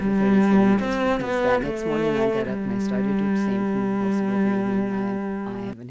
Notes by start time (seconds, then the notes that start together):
0.00 G3
0.79 C4
1.20 B3
1.63 A3
2.46 G3